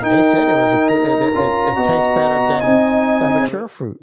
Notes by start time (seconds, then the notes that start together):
0.00 D#4 A#4 G5
0.88 A#5
1.34 C#4 F4
1.75 B3 F#4 D#5
2.60 C4 D#4 G#5